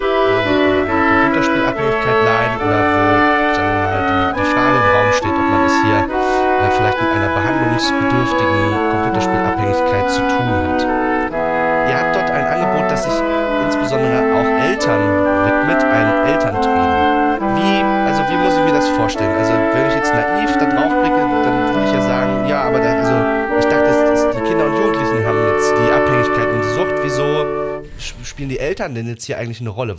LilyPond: <<
  \new Staff \with { instrumentName = "flute" } { \time 4/4 \tempo 4 = 69 e''2. fis''4~ | fis''4 gis''4 a''4 fis''4 | gis''2 fis''2~ | fis''4 e''2.~ |
e''4 d''4 e''4 fis''4 | g''2 e''4 fis''4~ | fis''4 e''2 d''4 | cis''4 d''2. | }
  \new Staff \with { instrumentName = "oboe" } { \time 4/4 b'4 a'8 b'8 cis''4 d''4~ | d''8 dis''8 d''4 cis''4 b'4~ | b'4 cis''4. a'8 b'4~ | b'8 a'8 gis'4. a'8 b'4 |
a'4. g'4. c''4 | b'2 a'2 | b'2 a'8 g'4. | a'1 | }
  \new Staff \with { instrumentName = "clarinet" } { \time 4/4 g'8 fis'8 e'4 a'2~ | a'4 d'8 b'8 e'4 fis'4 | e'2.~ e'8 cis'8 | dis'4 b2 e'8 d'8 |
c'4 d'2 c'8 d'8 | e'4 d'4 e'4 d'4~ | d'2 cis'4 d'4 | e'4 fis'2. | }
  \new Staff \with { instrumentName = "bassoon" } { \time 4/4 e'8 d'8 cis'4 a4 d'4~ | d'8 cis'8 b4 cis'4 dis'4 | e'8 dis'8 cis'8 b8 a8 fis8 b4 | b,4 e4. fis8 gis4 |
a4 b4 c'8 b8 a4 | g4 b4 cis'4 d'8 cis'8 | b8 a8 g4 a4 ais4 | a4 d2. | }
>>